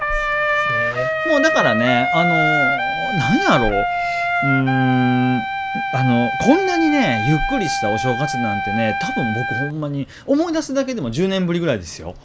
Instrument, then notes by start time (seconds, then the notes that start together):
trumpet
0.00 D5
0.95 D#5
1.86 F5
2.78 G5
3.70 F5
4.65 G5